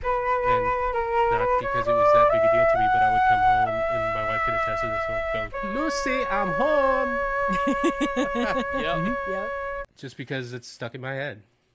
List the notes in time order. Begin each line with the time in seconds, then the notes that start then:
0.02 B4
0.93 A#4
1.38 B4
1.62 C#5
1.85 D5
2.29 E5
2.75 F#5
3.65 E5
5.52 C#5